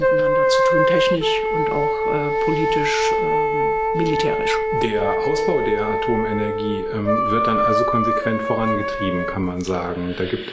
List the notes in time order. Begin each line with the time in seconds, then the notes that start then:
0.00 C5
1.20 A4
7.05 D5
8.21 C#5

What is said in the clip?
miteinander zu tun, technisch und auch äh, politisch, ähm, militärisch. Der Ausbau der Atomenergie ähm, wird dann also konsequent vorangetrieben, kann man sagen. Da gibt